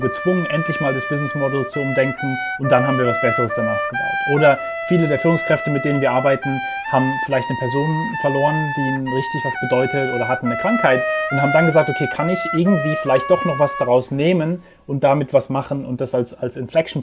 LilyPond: \new Staff \with { instrumentName = "trumpet" } { \time 4/4 \tempo 4 = 138 d''1 | e''4 fis''4 d''4 e''4 | d''4 g''4 f''8 e''4.~ | e''2~ e''8. g''4 a''16~ |
a''8. ais''2 a''4~ a''16~ | a''8. ais''4~ ais''16 fis''2 | e''4 dis''4 f''4 fis''4 | e''4 dis''4 cis''2 | }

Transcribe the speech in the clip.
gezwungen, endlich mal das Business Model zu umdenken und dann haben wir was Besseres danach gebaut. Oder viele der Führungskräfte, mit denen wir arbeiten, haben vielleicht eine Person verloren, die ihnen richtig was bedeutet oder hatten eine Krankheit und haben dann gesagt, okay, kann ich irgendwie vielleicht doch noch was daraus nehmen und damit was machen und das als, als Inflection